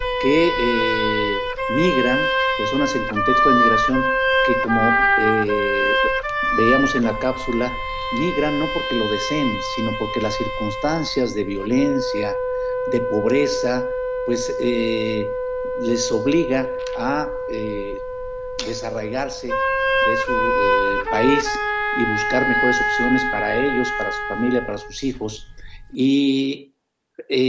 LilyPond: \new Staff \with { instrumentName = "oboe" } { \time 4/4 \tempo 4 = 77 b'2 c''2 | d''4 c''4 g'4 c''4 | d''4 c''2.~ | c''2. b'4~ |
b'1~ | b'1~ | b'4 c''4 b'4 a'8 gis'8~ | gis'1 | }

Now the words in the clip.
que eh, migran, personas en contexto de migración que como eh, veíamos en la cápsula, migran no porque lo deseen, sino porque las circunstancias de violencia, de pobreza, pues eh, les obliga a eh, desarraigarse de su país y buscar mejores opciones para ellos, para su familia, para sus hijos. Y